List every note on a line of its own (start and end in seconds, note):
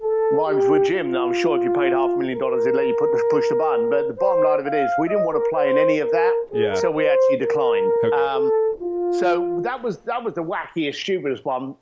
0.00 0.46 A4
0.46 0.92 G4
0.93 2.31 F4
2.32 4.16 A#4
4.16 4.63 C5
4.64 5.07 F5
5.07 5.30 D#5
5.31 5.53 A#4
5.53 5.99 C5
6.00 6.46 A#4
6.50 6.70 G#4
6.70 6.93 A#4
6.95 7.39 C5
7.39 8.31 A#4
8.31 8.77 A4
8.80 9.72 F4